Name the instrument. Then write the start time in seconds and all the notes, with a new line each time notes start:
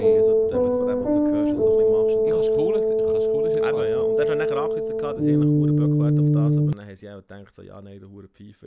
tuba
0.00 A3
0.52 B3
1.04 D4
1.57 A3
5.17 D3